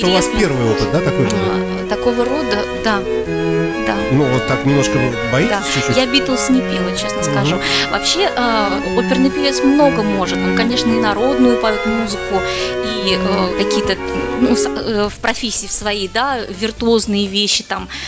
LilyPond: <<
  \new Staff \with { instrumentName = "violin" } { \time 4/4 \tempo 4 = 129 b'4 cis''2. | dis''2. gis''4~ | gis''4 fis''4 gis''4 fis''4 | f''4 fis''8 f''8 dis''2 |
f''2 fis''4 a''4 | gis''2 fis''4 b'4 | dis''4 f''4 fis''8 f''8 dis''4 | cis''4 b'4 ais'4 gis'4 | }
  \new Staff \with { instrumentName = "violin" } { \time 4/4 fis'4. gis'8 ais'2 | b'2~ b'8 a'8 gis'4 | cis''8 c''8 cis''4 c''4 cis''8 dis''8 | cis''2. c''4 |
cis''1 | b'4 cis''8 b'8 ais'4 fis'4 | b'2 cis''4. b'8~ | b'8 ais'8 gis'4 fis'2 | }
  \new Staff \with { instrumentName = "viola" } { \time 4/4 dis'4 cis'4 fis'2~ | fis'2. e'4~ | e'4 dis'8 cis'8 dis'4 ais'4 | gis'4 fis'8 gis'8 ais'4 gis'4~ |
gis'2 cis'4 fis'4~ | fis'4 e'8 dis'8 cis'4 dis'4 | fis'4 gis'4 fis'2~ | fis'8. e'16 dis'8 cis'16 b16 cis'2 | }
  \new Staff \with { instrumentName = "cello" } { \time 4/4 b4 ais4 fis2 | b2 b,4 e4 | a2 gis4 ais8 c'8 | cis'8 c'8 ais8 gis8 fis4 gis4 |
cis4 cis'8 b8 ais8 gis8 fis4 | b4 e8. cis16 fis4 b,4 | b4 ais8 gis8 ais4 b4 | fis4 gis4 ais8 b8 cis'4 | }
>>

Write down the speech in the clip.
это у вас первый опыт, да, такой будет? А, такого рода, да. Да. Ну, вот так немножко боитесь Да. чуть-чуть? Я Битлз не пела, честно скажу. Вообще, э, оперный певец много может. Он, конечно, и народную поет музыку, и э, какие-то ну, с- э, в профессии в своей, да, виртуозные вещи там.